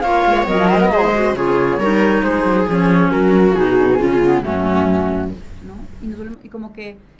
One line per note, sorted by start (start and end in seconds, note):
0.00 0.25 A#3
0.00 0.46 F4
0.00 0.69 C#5
0.00 0.44 F5
0.25 0.47 G#3
0.46 0.90 F#3
0.46 0.90 A#4
0.46 1.35 D#5
0.69 0.80 C5
0.80 0.91 A#4
0.90 1.34 G#3
0.90 1.12 G#4
0.90 1.36 C5
1.14 1.35 F#4
1.34 1.77 C#3
1.34 1.80 F4
1.34 1.79 G#4
1.34 2.22 C#5
1.77 2.21 G3
1.77 2.68 D#4
1.77 2.24 A#4
2.22 2.43 G#3
2.22 3.11 G#4
2.22 2.66 C5
2.43 2.65 F#3
2.68 3.12 F3
2.68 3.54 C#4
2.68 3.10 C#5
3.10 3.56 F#3
3.10 3.99 F#4
3.10 3.54 A#4
3.54 3.99 B2
3.54 3.98 D#4
3.54 4.42 G#4
3.98 4.43 C#3
3.98 4.20 C#4
3.98 4.43 F4
4.23 4.42 B3
4.42 5.34 F#2
4.42 5.31 A3
4.42 5.32 C#4
4.42 5.31 F#4